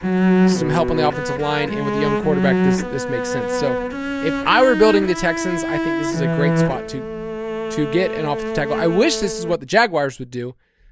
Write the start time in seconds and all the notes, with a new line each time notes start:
0.02 F#3
0.54 B2
1.12 B3
1.40 A#3
1.68 G#3
2.22 F#3
2.81 B3
3.91 C#4
4.48 D#4
5.05 E4
6.14 E3
6.72 A3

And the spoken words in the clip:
some help on the offensive line, and with a young quarterback, this this makes sense. So if I were building the Texans, I think this is a great spot to to get an offensive tackle. I wish this is what the Jaguars would do,